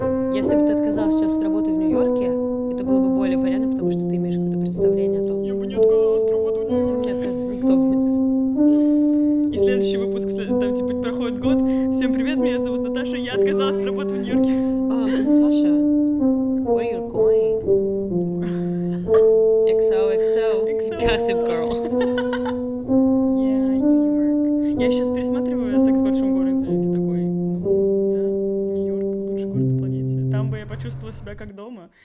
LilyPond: \new Staff \with { instrumentName = "tuba" } { \time 4/4 \tempo 4 = 63 c'8 d'8 dis'4 b4 c'4 | f4 g4 a4 b4 | c'4 d'4 g4 b4 | c'4 b4 g4 c'4 |
d'4 c'8 ais8 a8 g8 f4 | a2 ais4 b4 | c'4 d'4 b4 c'4 | f4 g2 c4 | }